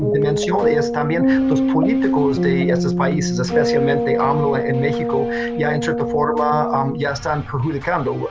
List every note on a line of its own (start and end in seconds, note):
0.00 0.59 G#3
0.59 1.17 A#3
1.17 2.34 C4
2.34 3.49 F3
3.49 7.02 A#3